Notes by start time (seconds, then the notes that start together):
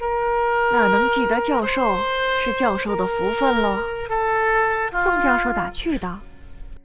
0.00 A#4
1.62 C5
2.88 A#4
4.09 A4
4.92 F4